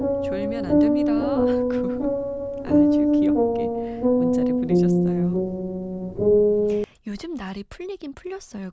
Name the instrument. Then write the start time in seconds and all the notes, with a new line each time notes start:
tuba
0.00 C#4
0.69 D4
1.19 C#4
1.35 B3
1.99 C#4
2.70 D4
3.35 A#3
4.02 B3
4.68 F3
5.32 F#3
6.19 G#3